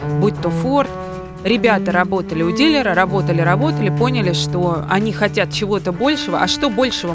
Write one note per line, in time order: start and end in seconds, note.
0.00 0.38 D3
0.39 0.78 E3
0.79 1.55 F#3
1.55 2.30 G3
2.30 3.06 A3
3.06 5.95 D3
5.97 7.12 D4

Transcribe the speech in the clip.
будь то Ford. Ребята работали у дилера, работали, работали, поняли, что они хотят чего-то большего. А что большего